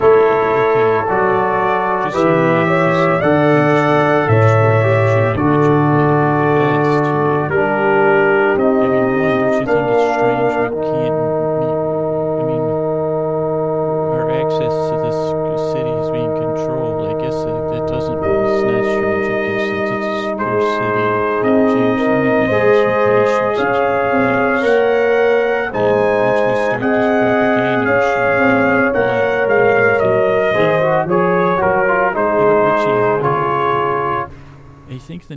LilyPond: <<
  \new Staff \with { instrumentName = "trumpet" } { \time 4/4 \tempo 4 = 56 cis''4 d''4 e''4 fis''4 | e''4 d''2 ais'4 | dis''4 f''4 g''2~ | g''1~ |
g''4 dis''2 c''4 | dis''2 f''4 fis''4 | gis''4 fis''4 f''4 fis''8 f''8 | dis''4 cis''8 ais'8 c''4 cis''4 | }
  \new Staff \with { instrumentName = "horn" } { \time 4/4 a'2 b'8 cis''8 d''4 | cis''4 a'2 g'4~ | g'4 ais'2.~ | ais'1~ |
ais'2. gis'4~ | gis'8 ais'8 c''4 cis''2 | c''4 dis''4 cis''2~ | cis''8 c''8 cis''4 gis'2 | }
  \new Staff \with { instrumentName = "trombone" } { \time 4/4 e'4 fis'4 g'4 a'4~ | a'8 g'8 fis'2 d'4 | dis'4 d'4 dis'2~ | dis'1~ |
dis'1~ | dis'4 gis'2 ais'4 | dis'4 gis'2 ais'4~ | ais'8 gis'16 fis'16 gis'8 fis'16 f'16 dis'4 f'4 | }
  \new Staff \with { instrumentName = "tuba" } { \time 4/4 a4 fis4 e4 d4 | a,4 d2 g4 | c'4 ais4 dis2~ | dis1~ |
dis4 g2 gis4 | c'4 gis4 cis'8 c'8 ais4 | gis4 c'4 cis'8 c'8 ais8 gis8 | fis8 dis8 f8 fis8 gis4 cis4 | }
>>